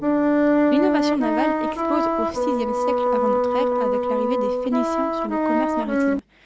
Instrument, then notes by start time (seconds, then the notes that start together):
bassoon
0.00 D4
1.18 D#4
1.76 E4
2.33 B3
4.71 E4
5.29 D#4
5.86 C#4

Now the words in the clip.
L'innovation navale explose au VIe siècle avant notre ère avec l'arrivée des Phéniciens sur le commerce maritime.